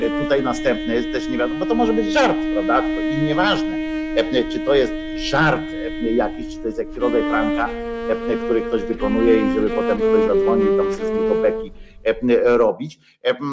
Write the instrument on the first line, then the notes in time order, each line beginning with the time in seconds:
viola
0.00 D4
0.35 D#4
7.00 D4
7.65 A#3
8.99 C4
9.67 A#3
9.99 A3
10.30 G3
10.98 A3